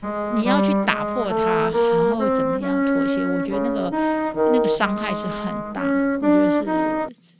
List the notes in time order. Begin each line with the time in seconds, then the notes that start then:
0.02 G#3
0.43 G3
0.86 G#3
1.28 A3
1.72 A#3
2.18 C4
2.60 C#4
3.49 C#3
3.91 D#4
4.34 D#3
4.79 G#3
5.75 C#4
6.21 D4
6.65 D#4